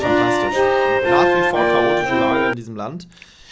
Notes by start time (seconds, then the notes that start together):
0.00 D4 F4 D5 A#5
0.51 D#4 G4 C5
1.01 F4 A5
1.53 A#3 D5 G5
2.04 C4 E4 C5
2.31 A#4